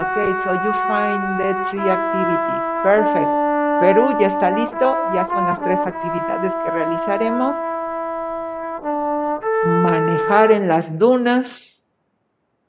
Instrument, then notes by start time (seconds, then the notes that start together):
trombone
0.00 F#4
1.76 E4
2.94 D4
4.71 E4
5.28 F4
5.58 D4
5.88 E4
8.82 D4
9.41 A4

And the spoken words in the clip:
Okay, so you find the three activities. Perfect. Perú ya está listo. Ya son las tres actividades que realizaremos. Manejar en las dunas